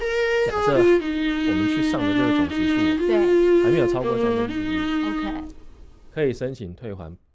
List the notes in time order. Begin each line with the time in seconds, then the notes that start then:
0.00 A#4
0.50 G#4
0.75 F4
1.00 D#4
1.98 D4
2.50 D#4
2.98 F4
4.03 A#3
4.48 D#4